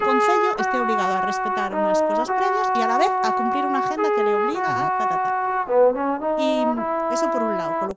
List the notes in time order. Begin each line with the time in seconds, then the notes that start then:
0.00 G#4
0.58 F#4
1.71 D#4
2.27 F#4
3.97 G#4
4.53 F#4
5.67 B3
5.94 C#4
6.20 D#4
6.76 E4